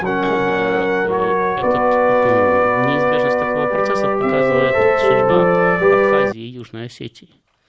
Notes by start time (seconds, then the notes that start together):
0.00 F#3 C#4 A#4 F#5
1.08 F#4 C#5
1.60 B3 B4 D5
3.70 G3 G4
4.20 C4 C5 E5
4.49 B3
4.73 A3 A4
5.02 G3
5.28 F3 D5
5.79 G3 G4 B4